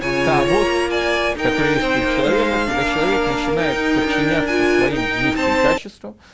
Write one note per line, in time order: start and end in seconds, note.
0.00 0.46 C#3
0.00 1.35 F4
0.00 0.89 C#5
0.00 0.46 G#5
0.46 1.35 A#3
0.46 0.90 A#5
0.90 1.35 D5
0.90 1.34 G#5
1.35 2.65 D#4
1.35 1.55 D#4
1.35 1.80 A#4
1.35 2.23 G5
1.55 1.77 D4
1.80 2.02 C4
1.80 2.69 C5
2.02 2.24 A#3
2.23 2.68 G#3
2.23 3.56 F5
2.65 3.54 D4
2.72 3.58 A#3
2.72 5.36 A#4
3.56 4.45 D#4
3.56 4.02 D#4
3.56 4.46 G5
4.04 4.91 D4
4.46 4.90 F4
4.46 4.90 G#5
4.90 5.78 D#4
4.90 5.35 D#4
4.90 5.36 G5
5.36 5.78 C4
5.36 5.78 C5
5.36 5.78 A5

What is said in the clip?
Та вот который есть у человека, когда человек начинает подчиняться своим низким качествам,